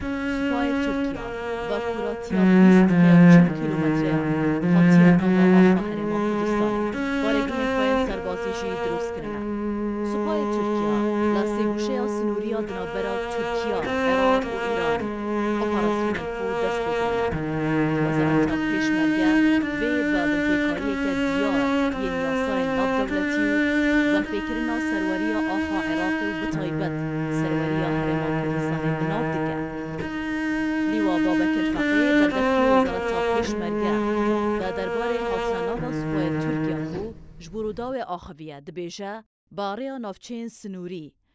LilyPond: \new Staff \with { instrumentName = "cello" } { \time 4/4 \tempo 4 = 52 cis'4 ais4 fis8 f8 dis4 | f8 fis8 gis4 cis'8 c'8 ais4 | gis2. ais4 | c'8 ais8 gis4 ais4 dis4 |
dis'4 d'4 cis'4 c'4 | d'4 dis'2 dis4~ | dis2 dis'4. d'8 | c'8 ais8 gis4 ais4 dis4 | }